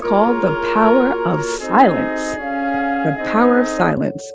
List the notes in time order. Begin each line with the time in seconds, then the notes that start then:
0.00 A#3 F4 A#4 C#5
1.59 C4 D#4 G#4 D#5
2.36 C#4 F5
3.16 C4 D#4 D#5